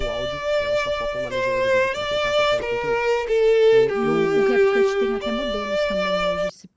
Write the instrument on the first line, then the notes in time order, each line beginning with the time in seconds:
violin
0.00 D5
1.30 C5
1.94 D5
2.61 A#4
3.28 A4
3.89 G4
5.21 D5